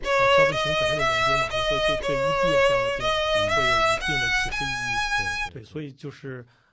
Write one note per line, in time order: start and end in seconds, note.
0.04 0.52 C#5
0.52 0.99 D#5
0.99 1.49 E5
1.50 2.00 D#5
2.02 3.00 C#5
3.00 3.49 D#5
3.49 3.99 E5
4.00 4.50 F#5
4.51 5.49 G#5